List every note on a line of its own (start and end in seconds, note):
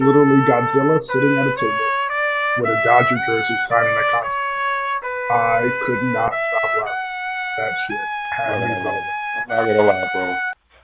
0.00 1.04 A4
1.08 1.56 B4
1.56 2.09 C#5
2.09 2.61 D5
2.63 3.15 E5
3.15 3.68 F#5
3.70 4.22 D5
4.22 5.01 C#5
5.02 6.30 B4
6.30 6.83 E5
6.85 7.89 F#5
7.89 9.47 G#5
9.48 10.53 F#5